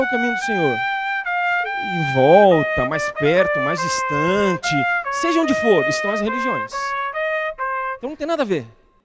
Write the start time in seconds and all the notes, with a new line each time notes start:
0.00 F#5
0.41 G5
1.25 F5
1.65 G5
2.49 D#5
2.92 D5
3.15 D#5
3.25 F5
3.38 D5
3.78 C5
4.62 F5
5.03 C#5
5.43 D#5
6.27 C5
6.71 C#5
7.13 D#5
7.58 C5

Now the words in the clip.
o caminho do Senhor em volta, mais perto, mais distante, seja onde for, estão as religiões. Então não tem nada a ver.